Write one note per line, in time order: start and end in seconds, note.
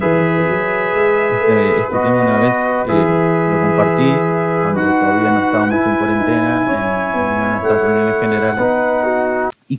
0.00 0.49 E3
0.00 1.91 G#4
0.00 6.66 B4
0.00 1.89 E5
0.49 0.93 F#3
0.93 1.39 G#3
1.39 1.87 A3
1.90 2.85 B3
1.90 2.87 F#4
1.90 2.87 D#5
2.87 4.74 E3
2.87 4.75 G#4
2.87 4.76 E5
4.74 5.70 D#4
4.74 5.70 F#4
4.74 5.70 F#5
5.70 6.18 E4
5.70 8.57 E4
5.70 7.61 G#5
6.19 6.66 D#4
6.66 7.13 C#4
6.66 8.56 C#5
7.13 7.61 B3
7.62 8.57 A3
7.62 9.50 F#5
8.57 9.50 B3
8.57 9.50 D#4
8.57 9.03 B4
9.03 9.50 F#4